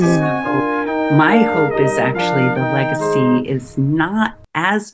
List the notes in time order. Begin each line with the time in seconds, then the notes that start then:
0.00 C4 G4 D#5 G#5
0.21 F#4
0.43 D4 F4 A#4
0.85 D#4 G5
1.27 A#3 D4 F5
1.51 G#3
1.70 G3 D#4 D#5
2.13 F3 D4 F5
2.55 D#3 D#4 G5
2.98 G#3 G#4 C5